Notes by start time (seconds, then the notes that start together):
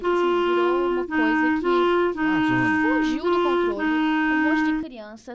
0.01 F4
1.08 D#4
1.61 F4
2.14 D#4
3.21 F4
3.76 D#4